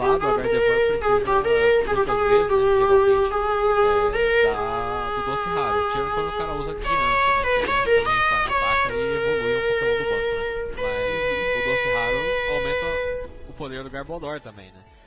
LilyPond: \new Staff \with { instrumentName = "viola" } { \time 4/4 \tempo 4 = 145 g'8 gis'8 ais'4. gis'8 g'8 ais'8~ | ais'8 gis'16 g'16 gis'4 g'2 | gis'2 ais'4 gis'4~ | gis'1~ |
gis'8 cis''4. b'8 cis''8 ais'8 dis''8~ | dis''8 cis''4 ais'2~ ais'8~ | ais'2 b'2~ | b'1 | }